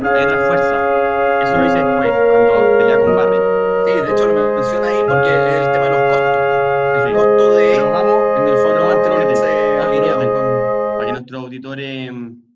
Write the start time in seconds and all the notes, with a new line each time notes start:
0.00 C#4 G#4 C#5 F5
1.54 C4
2.03 A#3 A#4
2.53 G#3
3.05 F#3 D#5
4.06 G#3 G#4 C5
5.07 C#3 C#5 F5
7.09 G#3 C5 D#5